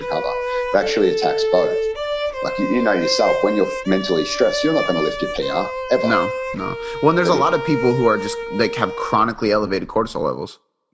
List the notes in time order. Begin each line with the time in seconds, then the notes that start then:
0.00 B4
0.80 A4
1.95 D5
2.33 C5
3.85 D5
5.41 C5
6.58 A#4